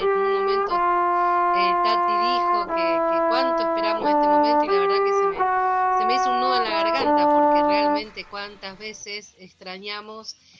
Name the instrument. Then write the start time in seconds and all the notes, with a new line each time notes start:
trombone
0.00 G4
0.69 F4
2.68 E4
4.03 D4
4.67 G4
5.38 F#4
6.67 E4
7.03 D4